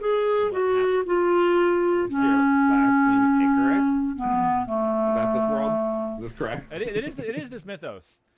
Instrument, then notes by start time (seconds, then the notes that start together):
clarinet
0.00 G#4
0.51 F#4
1.06 F4
2.09 C#4
4.16 B3
4.66 A3